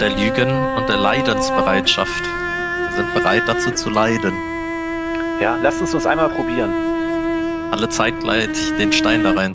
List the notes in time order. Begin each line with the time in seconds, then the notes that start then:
0.00 C4
1.85 F4
3.73 E4
8.44 D#4